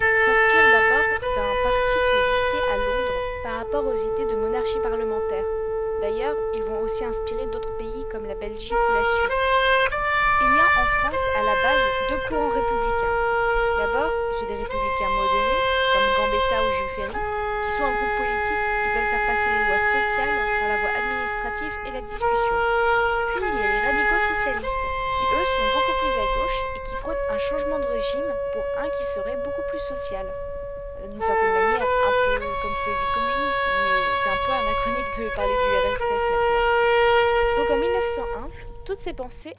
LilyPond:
\new Staff \with { instrumentName = "oboe" } { \time 4/4 \tempo 4 = 50 a'4 b'2 a'4~ | a'2.~ a'16 ais'8 c''16~ | c''16 d''4 c''4 ais'4.~ ais'16~ | ais'16 c''2 gis'4.~ gis'16~ |
gis'2~ gis'8 ais'4 gis'8~ | gis'8 c''2 cis''4.~ | cis''2 a'8 b'8 cis''4~ | cis''4. b'8 ais'2 | }